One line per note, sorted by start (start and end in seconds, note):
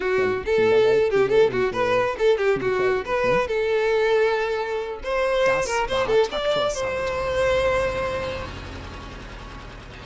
0.00 0.44 F#4
0.45 1.10 A4
1.10 1.29 G4
1.29 1.50 A4
1.51 1.73 F#4
1.73 2.16 B4
2.18 2.37 A4
2.37 2.59 G4
2.61 3.04 F#4
3.05 3.47 B4
3.47 4.99 A4
5.03 5.65 C5
5.65 5.87 A#4
5.87 6.07 C5
6.07 6.28 A4
6.31 6.74 D5
6.74 8.46 C5